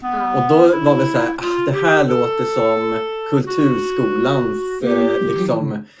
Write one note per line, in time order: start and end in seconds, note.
0.02 0.70 B3
0.70 1.39 E4
1.40 1.72 F4
1.72 2.06 G4
2.06 3.44 A4
3.44 4.82 F#4
4.83 5.50 G4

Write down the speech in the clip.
Ja. Och då var vi så här, ah, det här låter som Kulturskolans eh, liksom